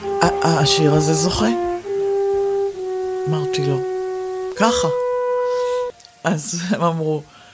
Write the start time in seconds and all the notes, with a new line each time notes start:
0.01 G4
1.35 F4
1.83 G4
2.74 F#4
4.55 B4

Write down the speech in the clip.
"ה- השיר הזה זוכה? אמרתי לו, ככה. אז הם אמרו,